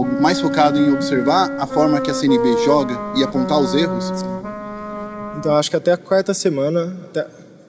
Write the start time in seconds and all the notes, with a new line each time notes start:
0.00 C#4
1.68 C4
2.26 A#3
2.77 G#3
3.33 F#3
4.42 G#3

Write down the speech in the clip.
mais focado em observar a forma que a CNB joga e apontar os erros? Sim. Então acho que até a quarta semana, até,